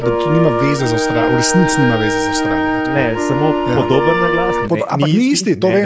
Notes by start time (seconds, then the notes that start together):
0.00 A#3 F4 A#4 D5
0.77 D#3 D#4 G5
2.33 D#4
3.12 D4 F4 A#5
3.90 A#3 D5